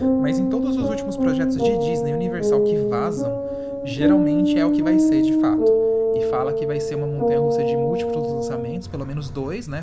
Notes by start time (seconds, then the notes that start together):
0.00 C4
0.80 C#4
1.17 C4
1.59 A#3
2.39 G#3
3.16 C#4
4.00 D4
4.79 D#4
5.57 A3
7.19 A#3